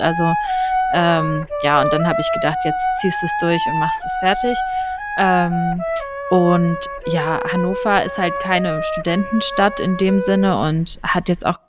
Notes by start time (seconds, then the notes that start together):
0.00 G#5
0.46 F#5
0.93 C#5
1.49 D5
1.98 E5
2.49 F#5
2.98 G#5
3.48 A5
4.00 F#5
4.97 G#5
5.49 F#5
5.78 E5
5.99 C#5
7.02 B4
8.02 C#5
8.52 D#5
9.05 C#5
10.05 B4